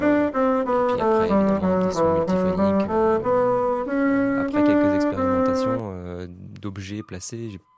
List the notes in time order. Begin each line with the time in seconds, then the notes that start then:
0.00 D4
0.33 C4
0.65 B3
0.98 A3
1.28 G3
1.61 F#3
1.93 E3
2.26 F#3
2.56 G3
2.87 A3
3.22 B3
3.85 C#4
4.52 D4
5.15 C4